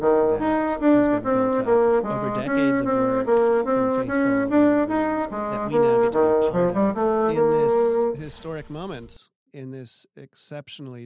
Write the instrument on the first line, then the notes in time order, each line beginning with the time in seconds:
bassoon
0.00 D#3
0.39 D#4
0.80 D4
1.24 C4
1.65 A#3
2.02 G#3
2.45 C#4
2.84 C4
3.25 A#3
3.64 C4
4.07 C#4
4.49 D4
4.88 D#4
5.30 G#3
5.71 A#3
6.12 D#3
6.52 F3
6.73 G3
6.94 A3
7.34 A#3